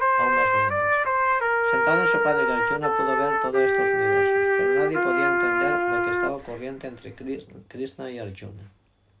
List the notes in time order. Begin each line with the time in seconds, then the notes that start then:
0.00 C5
0.70 D5
1.05 C5
1.40 A#4
2.82 A4
3.52 G4
4.93 F4